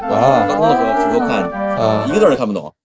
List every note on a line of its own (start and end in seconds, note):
0.00 0.29 A3
0.00 0.30 C4
0.00 0.59 A4
0.00 0.61 F5
0.29 0.59 B3
0.29 0.59 D4
0.60 0.91 C4
0.60 0.89 E4
0.60 1.18 G4
0.60 1.20 E5
0.89 1.18 A#3
0.89 1.19 D4
1.18 1.48 A3
1.18 1.50 C4
1.18 1.48 F#4
1.18 2.08 D5
1.50 1.80 G3
1.50 1.77 A#3
1.50 1.80 G4
1.77 2.06 F#3
1.77 2.37 A3
1.77 2.08 A4
2.06 2.36 D3
2.06 2.37 F#4
2.06 2.38 C5